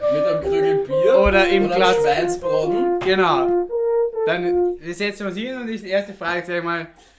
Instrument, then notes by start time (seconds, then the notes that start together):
horn
0.00 D5
0.43 G4
0.89 C5
1.30 F4
1.75 A#4
2.16 F4
2.41 C5
2.62 F4
3.03 F#4
3.25 F4
3.69 A#4
4.13 A4
4.35 F4